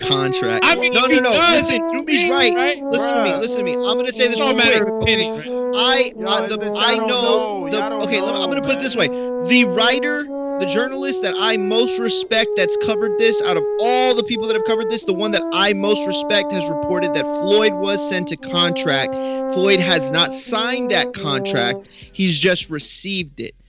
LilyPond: \new Staff \with { instrumentName = "horn" } { \time 4/4 \tempo 4 = 88 fis'4 b4 e'4 f'4 | cis'4 b4 a2 | b4 a8 gis8 a8 b8 cis'4~ | cis'4 b2 cis'4 |
fis'2 gis'2~ | gis'4 a'4 e'4 d'4~ | d'2. c'4~ | c'2 b4 g4 | }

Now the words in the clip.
a contract. I mean, no, no, no. does, Listen, it's Doomy's right. right? Listen to me. Listen to me. I'm gonna say this It's all real quick. opinion, okay? right? I, Yo, uh, it's the, that y'all I don't know. know. the- Y'all don't okay, let me- I'm gonna put it this way: the writer, the journalist that I most respect, that's covered this out of all the people that have covered this, the one that I most respect has reported that Floyd was sent a contract. Floyd has not signed that contract. He's just received it.